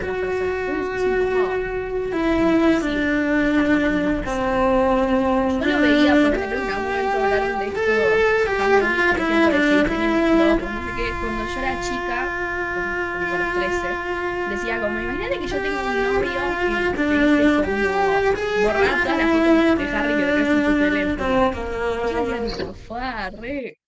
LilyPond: \new Staff \with { instrumentName = "cello" } { \time 4/4 \tempo 4 = 85 fis'2. e'4 | d'2 c'2 | d'4 g'2 a'4 | g'8 f'8 e'8 d'8 e'4 f'4~ |
f'1~ | f'2 g'4 f'4 | d'4 g'4 gis'8 g'16 f'16 e'4 | d'2 c'8 ais4. | }